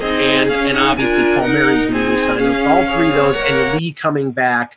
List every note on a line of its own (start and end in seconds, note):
0.00 0.47 C4
0.00 0.50 D#4
0.00 0.94 G#4
0.00 0.47 D#5
0.47 0.94 C#4
0.47 0.72 C#4
0.47 0.72 F5
0.72 0.96 D#4
0.72 0.96 F#5
0.96 1.44 D4
0.96 1.42 F4
0.96 1.91 A#4
0.96 1.41 G#5
1.41 2.37 D#4
1.41 1.91 D#4
1.41 1.88 F#5
1.91 2.38 C4
1.91 2.86 G#4
1.91 2.38 G#5
2.37 2.84 C#4
2.37 3.09 C#4
2.37 3.32 F5
2.86 3.33 G#4
2.86 3.79 C#5
3.10 3.34 C4
3.32 3.79 A#3
3.32 3.79 A#4
3.32 3.79 F#5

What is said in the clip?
and and obviously Palmieri is going to be re-signed. And with all three of those, and Lee coming back.